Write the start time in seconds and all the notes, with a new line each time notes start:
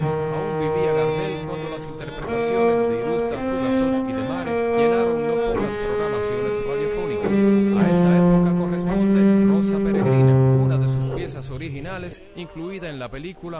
0.00 D#3
2.27 A#3
3.35 C4
4.44 A#3
5.57 G#3
7.26 G3
7.79 F3
8.89 G3
10.02 C3